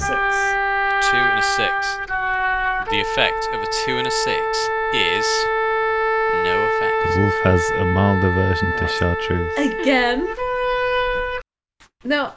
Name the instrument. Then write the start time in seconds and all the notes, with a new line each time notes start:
oboe
0.00 G4
2.07 F#4
2.86 A4
10.37 B4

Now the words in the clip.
six. A two and a six. The effect of a two and a six is no effect. The wolf has a mild aversion to Right. chartreuse. Again? No,